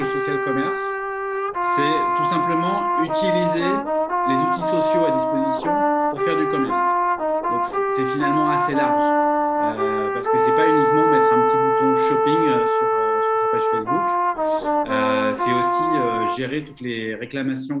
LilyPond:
\new Staff \with { instrumentName = "trombone" } { \time 4/4 \tempo 4 = 117 g'2. f'4~ | f'2 dis'4 cis'8 dis'8 | f'4 dis'2 d'4 | g'4 f'4 dis'8 f'8 g'4 |
f'4 d'2 g'4 | a'1~ | a'2. f'4 | dis'8 d'8 c'4 f'2 | }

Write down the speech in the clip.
le social commerce. C'est tout simplement utiliser les outils sociaux à disposition pour faire du commerce. Donc c'est finalement assez large. Euh, parce que ce n'est pas uniquement mettre un petit bouton shopping sur sa page Facebook, c'est aussi gérer toutes les réclamations